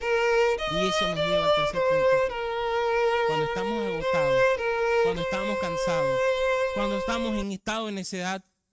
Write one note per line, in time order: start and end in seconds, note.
0.00 0.57 A#4
0.58 1.15 D#5
1.15 1.72 D5
1.73 2.29 C5
2.29 4.00 A#4
4.00 4.57 C5
4.57 5.14 A#4
5.16 7.43 C5